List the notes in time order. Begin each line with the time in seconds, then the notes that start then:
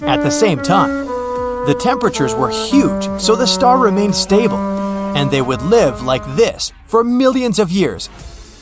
0.00 D4
0.56 C#4
1.05 B3
2.13 A3
2.69 G3
3.21 F#3
4.28 G3
5.34 G#3